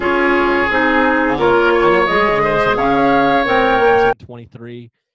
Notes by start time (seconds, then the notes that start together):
0.00 C#4 F4 G#4 C#5
0.69 C4 D#4 G#4
1.37 A#3 F4 A#4 C#5
1.73 C#5
2.06 G#3 G#4 D#5
2.44 C5
2.76 C#4 C#5 F5
3.45 C4 A#4 G5
3.79 A#3